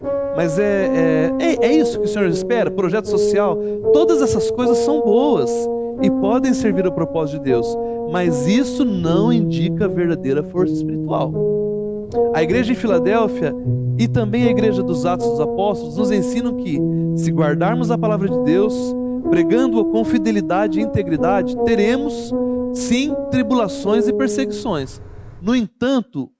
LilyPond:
\new Staff \with { instrumentName = "tuba" } { \time 4/4 \tempo 4 = 78 cis'4 c'4 ais8 gis8 fis4 | gis4 a4 ais4.~ ais16 c'16~ | c'8. cis'4 ais4 b4 e16~ | e8. fis4 dis4 gis4 ais16~ |
ais16 fis8 b4 b,4 b4 ais16~ | ais8. b4 e2 b16~ | b4 e'4 dis'4 cis'8 b8 | ais4 b4 cis'4 gis4 | }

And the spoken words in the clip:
Mas é, é, é, é isso que o Senhor espera? Projeto social? Todas essas coisas são boas e podem servir ao propósito de Deus, mas isso não indica verdadeira força espiritual. A igreja em Filadélfia e também a igreja dos Atos dos Apóstolos nos ensinam que, se guardarmos a palavra de Deus, pregando-a com fidelidade e integridade, teremos, sim, tribulações e perseguições. No entanto,